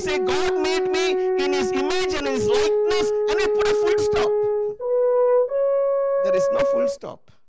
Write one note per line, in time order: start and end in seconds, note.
0.00 2.20 F#4
2.21 4.77 G#4
4.79 5.48 B4
5.48 6.94 C#5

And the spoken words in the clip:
say? God made me in his image and his likeness, and we put a full stop. There is no full stop.